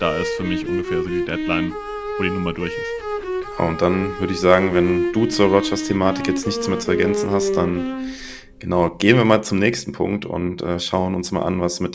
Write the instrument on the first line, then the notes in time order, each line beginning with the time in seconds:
viola
0.00 A#4
0.41 D#4
0.65 F4
0.84 F#4
1.07 F4
1.30 D#4
1.70 G#4
2.60 A#4
3.01 G#4
3.23 F#4
3.42 G#4
4.50 F#4
4.71 F4
5.14 D#4
5.99 C#4
6.43 A#3
6.85 G#3
7.28 G3
7.73 C4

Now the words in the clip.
Da ist für mich ungefähr so die Deadline, wo die Nummer durch ist. Genau, und dann würde ich sagen, wenn du zur Rogers-Thematik jetzt nichts mehr zu ergänzen hast, dann Genau, gehen wir mal zum nächsten Punkt und äh, schauen uns mal an, was mit